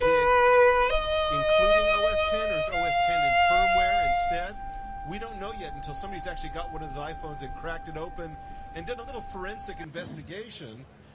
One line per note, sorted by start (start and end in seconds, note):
0.00 0.90 B4
0.90 2.69 D#5
2.71 4.48 F5
4.48 9.84 G5